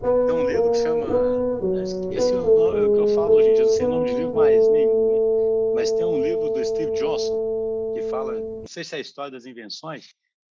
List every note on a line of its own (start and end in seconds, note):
0.02 0.53 B3
0.53 1.07 A#3
1.09 1.61 B3
1.61 2.15 F#3
2.17 2.43 B3
2.43 2.70 A3
2.71 3.25 G#3
3.26 3.79 A3
3.79 4.33 B3
4.33 8.65 A3